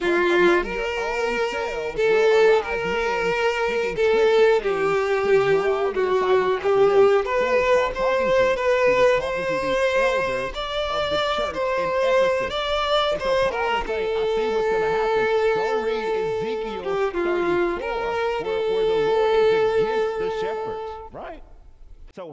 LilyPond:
\new Staff \with { instrumentName = "violin" } { \time 4/4 \tempo 4 = 91 f'4 ais'2 a'4 | ais'2 a'4 g'4~ | g'4 fis'4 g'4 b'4 | c''4 b'4 c''2 |
d''4. c''4. d''4 | c''8 ais'8 a'2.~ | a'4. g'8 f'4 ais'4 | a'1 | }